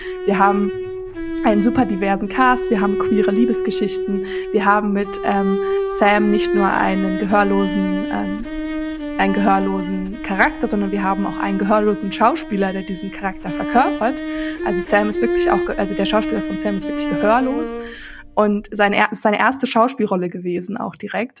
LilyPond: \new Staff \with { instrumentName = "viola" } { \time 4/4 \tempo 4 = 107 fis'2 e'2 | fis'1~ | fis'4 g'2 f'4 | dis'4 d'2 dis'4 |
d'2 dis'2~ | dis'1 | d'4 dis'4 f'8 dis'8 f'4 | dis'2 d'4 ais4 | }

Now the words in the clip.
Wir haben einen super diversen Cast, wir haben queere Liebesgeschichten, wir haben mit ähm, Sam nicht nur einen gehörlosen ähm, einen gehörlosen Charakter, sondern wir haben auch einen gehörlosen Schauspieler, der diesen Charakter verkörpert. Also Sam ist wirklich auch, also der Schauspieler von Sam ist wirklich gehörlos und seine, seine erste Schauspielrolle gewesen auch direkt.